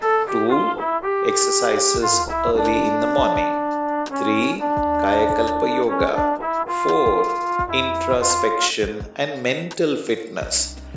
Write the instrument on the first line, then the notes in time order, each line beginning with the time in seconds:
trombone
0.01 A4
0.27 G4
0.50 F4
0.78 E4
1.03 G4
2.02 F4
2.29 E4
2.56 D4
4.09 C#4
4.59 D4
5.87 C#4
6.13 D4
6.41 E4
6.67 F4
7.68 E4
8.20 F4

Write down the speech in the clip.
2. Exercises early in the morning. 3. Kayakalpa Yoga. 4. Introspection and mental fitness.